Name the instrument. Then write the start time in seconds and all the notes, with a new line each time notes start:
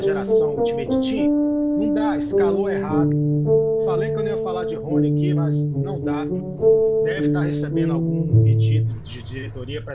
tuba
0.00 G3
0.27 A3
0.57 A#3
0.89 C4
1.16 D4
2.31 G3
2.89 D3
3.45 A3
4.88 D3
5.72 C#3
6.01 D3
6.29 F#3
6.60 A3
7.16 D3
7.71 E3
8.31 A2